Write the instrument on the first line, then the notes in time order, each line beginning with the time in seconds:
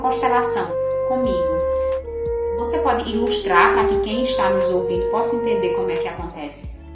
horn
0.00 A#4
0.66 C5
2.03 A#4
3.08 G#4
3.40 G4
4.09 C5
4.75 A#4